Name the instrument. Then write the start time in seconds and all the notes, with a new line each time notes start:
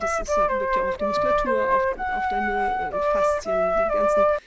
flute
0.00 E5
0.27 D5
0.48 C5
0.99 D5
1.46 C5
1.96 F#5
2.91 D5
3.44 E5
3.89 D5